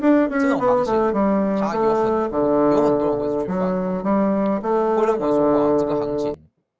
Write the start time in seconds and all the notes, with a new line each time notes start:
0.00 D4
0.29 C#4
0.58 B3
0.85 A3
1.12 G3
1.72 A3
2.31 D3
3.47 F#3
4.03 G3
4.62 A3
5.18 D3